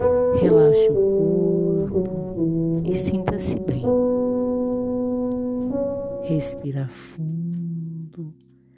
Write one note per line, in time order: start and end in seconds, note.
0.00 0.46 B3
0.47 0.93 A3
0.93 1.88 G3
1.93 2.36 F#3
2.36 2.84 E3
2.86 3.81 F#3
3.83 5.70 B3
5.70 6.65 C#4